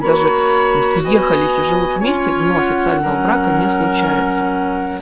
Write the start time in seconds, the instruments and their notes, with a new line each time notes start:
0.00 bassoon A#3, clarinet F#4, oboe C#5, flute B5
1.03 bassoon B3, oboe D#5, flute G#5
1.99 bassoon C#4, clarinet F4, oboe C#5
2.53 flute F#5
3.02 bassoon F#3, clarinet C#4, oboe A#4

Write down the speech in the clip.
даже там, съехались и живут вместе, но официального брака не случается.